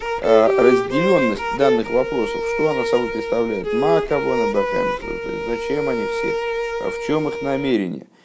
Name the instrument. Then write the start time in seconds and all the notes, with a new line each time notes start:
violin
0.00 A#4
0.24 A4
0.45 G4
0.90 C5
1.37 A#4
1.58 A4
1.83 A#4
3.63 G#4
4.09 A#4
4.54 B4
5.00 A#4